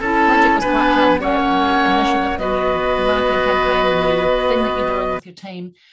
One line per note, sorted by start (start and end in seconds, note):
0.00 0.60 C#4
0.00 0.62 E4
0.00 0.59 A4
0.00 0.58 A5
0.58 1.19 D4
0.58 1.20 B4
0.58 1.17 G#5
0.64 1.22 B3
1.19 2.38 A#3
1.19 2.37 C#4
1.19 2.39 C#5
1.19 2.37 F#5
2.37 5.20 B3
2.37 5.20 F#4
2.37 5.20 B4
2.37 5.20 D#5